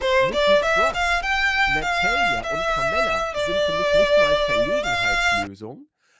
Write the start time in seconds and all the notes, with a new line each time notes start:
0.01 C5
0.33 D5
0.62 E5
0.94 F5
1.22 G5
1.81 F5
2.43 E5
3.33 D5
4.83 F5